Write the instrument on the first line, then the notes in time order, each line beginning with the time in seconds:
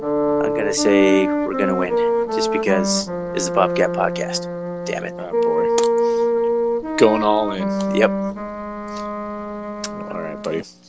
bassoon
0.00 D3
0.75 D4
1.50 C4
1.88 A#3
2.26 A3
2.65 G3
3.06 F3
5.30 A#3
6.81 D#4
7.57 G3
8.34 G#3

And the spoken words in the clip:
I'm gonna say we're gonna win just because it's the Bobcat podcast. Damn it. Oh, boy. Going all in. Yep. All right, buddy.